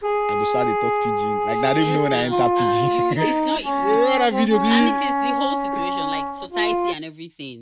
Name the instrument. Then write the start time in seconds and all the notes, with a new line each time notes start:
saxophone
0.01 G#4
2.26 F4
3.14 D#4
3.60 C#4
4.28 C4
4.46 C#4
6.49 F4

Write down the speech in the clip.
I go start to talk pidgin. Like that, even know when I enter uh, uh, pidgin. you- it's not easy. Video? Do and it is the whole situation, like society and everything.